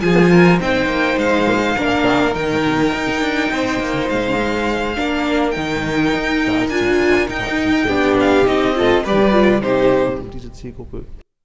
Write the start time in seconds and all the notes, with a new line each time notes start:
0.00 F3 F4 G#4 G#5
0.31 A#4
0.59 C4 D#4 C5 G5
0.86 A#3
1.17 G#3 F5
1.76 A#3 D4 A#4
2.32 D#3 D#4 G5
2.94 D#4
3.20 D4
3.51 C4 C5
3.79 A#3
4.09 G#3 F5
4.95 A#3 D4 A#4
5.50 D#3 D#4 G5
6.14 D#4
6.69 D4 F4 G#5
7.27 D#4 G5
7.86 B3 D4 G4
8.20 F5
8.45 C4 D#4 D#5
8.75 F4 A4
9.03 G3 G4 B4 D5
9.32 F4
9.60 C3 D#4 G4 C5